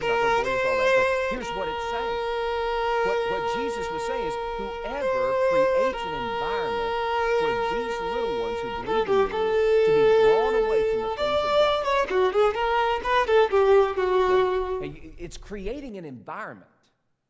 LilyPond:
\new Staff \with { instrumentName = "violin" } { \time 4/4 \tempo 4 = 129 ais'4 c''2 ais'4~ | ais'1~ | ais'2~ ais'8. c''4~ c''16~ | c''8. ais'2.~ ais'16~ |
ais'2. a'8 g'8 | a'1 | d''4. cis''8 fis'8 gis'8 ais'4 | b'8 a'8 g'4 fis'2 | }